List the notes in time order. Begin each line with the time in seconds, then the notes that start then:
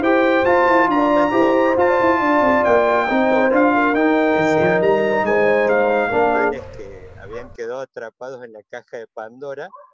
0.00 E4 G4 C5 G5
0.45 F4 A5
0.67 E4
0.87 D4 D5 A#5
1.30 E4 G4 C5
1.76 F4 A5
2.00 E4
2.19 D4 D5
2.40 C4
2.64 A#3 G5
3.09 C4 D#4 C5
3.50 D4 F4 F5
3.74 A#4
3.93 D#4 G5
4.35 D#3
4.59 F3
4.81 G3 A#5
5.22 G#3 C5 G#5
5.68 F5
6.09 A#3 D4 A#4
6.34 G#4